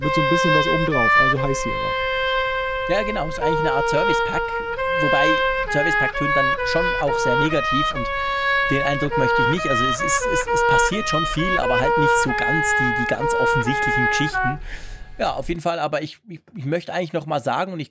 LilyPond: \new Staff \with { instrumentName = "oboe" } { \time 4/4 \tempo 4 = 132 c''2 d''4 c''4~ | c''2.~ c''8 ais'8~ | ais'2~ ais'8 c''4.~ | c''8 gis'4 cis''4 b'4 ais'8~ |
ais'8 dis''4 cis''2~ cis''8 | ais'4 dis''4 cis''8 b'8 ais'4 | dis''4 cis''8 b'8 ais'4 gis'4~ | gis'4 ais'4 gis'4. fis'8 | }